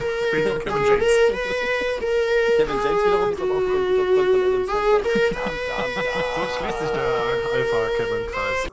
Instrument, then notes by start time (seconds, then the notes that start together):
viola
0.00 A#4
0.69 G#4
1.00 A#4
1.32 B4
2.01 A#4
2.67 G#4
3.38 F#4
4.68 G#4
5.04 A#4
5.32 B4
6.67 A#4
8.33 C5